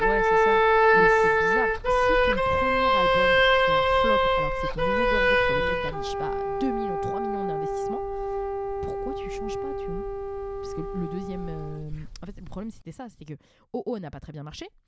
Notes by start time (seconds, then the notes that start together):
0.00 A4
1.84 B4
2.36 C5
4.78 B4
5.91 G4